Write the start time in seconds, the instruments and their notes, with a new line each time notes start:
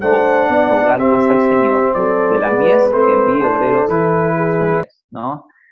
0.00 tuba A3, trombone D4, horn C5, trumpet F#5
0.49 tuba B3, horn D5
0.96 tuba C4, trombone C4, horn G4, trumpet E5
1.93 tuba F#3, horn A4, trumpet D5
2.42 tuba G#3, trombone B3, horn B4
2.91 tuba A3, trombone C4, trumpet C5
3.41 trombone D4, horn A4
3.88 tuba E3, trombone E4, trumpet B4
4.35 horn G#4